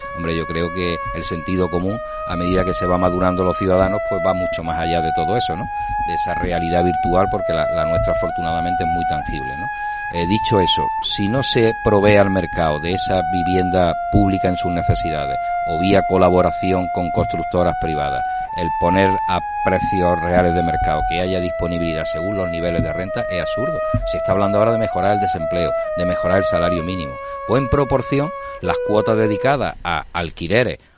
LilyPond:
\new Staff \with { instrumentName = "flute" } { \time 4/4 \tempo 4 = 65 cis''2 dis''2 | e''4 fis''4 gis''4 fis''4 | e''4 fis''4 gis''4 a''4 | gis''2 fis''4 f''4~ |
f''2. fis''4 | a''4 gis''4 fis''4 e''4~ | e''4 dis''4 e''4 fis''8 e''8 | dis''4 cis''2 b'4 | }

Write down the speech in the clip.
Hombre, yo creo que el sentido común, a medida que se va madurando los ciudadanos, pues va mucho más allá de todo eso, ¿no? De esa realidad virtual, porque la, nuestra afortunadamente es muy tangible, ¿no? Eh, dicho eso, si no se provee al mercado de esa vivienda pública en sus necesidades o vía colaboración con constructoras privadas, el poner a precios reales de mercado, que haya disponibilidad según los niveles de renta, es absurdo. Se está hablando ahora de mejorar el desempleo, de mejorar el salario mínimo. Pues en proporción, las cuotas dedicadas a alquileres